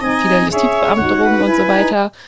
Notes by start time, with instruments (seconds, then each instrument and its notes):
0.00 tuba C4, saxophone D#4, viola D#5, clarinet G#5
0.49 tuba C#4, saxophone G#4, viola C#5, clarinet E5
0.96 tuba D#4, saxophone F#4, clarinet F#5
1.24 viola B4
1.44 saxophone E4, tuba E4, clarinet G#5
1.72 saxophone D#4